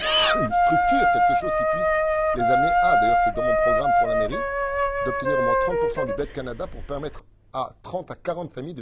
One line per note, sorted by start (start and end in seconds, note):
0.00 0.48 D#5
0.49 1.40 F5
1.40 2.36 D#5
2.37 3.32 F5
3.34 3.81 D#5
3.82 4.04 F5
4.04 4.28 D#5
4.30 5.24 C#5
5.24 5.69 C5
5.69 5.93 A#4
5.96 6.06 C5
6.06 6.18 C#5